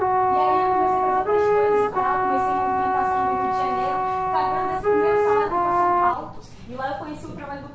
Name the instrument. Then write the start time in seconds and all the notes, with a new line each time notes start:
trombone
0.00 F#4
1.25 G#4
1.94 F#4
4.83 G#4
5.49 F4